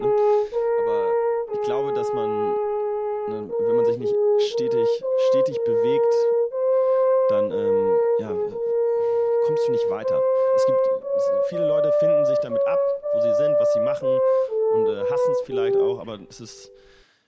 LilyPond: \new Staff \with { instrumentName = "horn" } { \time 4/4 \tempo 4 = 120 gis'4 ais'2 gis'4~ | gis'2. ais'4 | gis'4 ais'4 c''4 ais'4~ | ais'4 c''2 ais'4~ |
ais'8 gis'8 ais'2. | c''2 cis''4 d''4~ | d''4 cis''4 d''2 | c''4 a'4 b'4 g'4 | }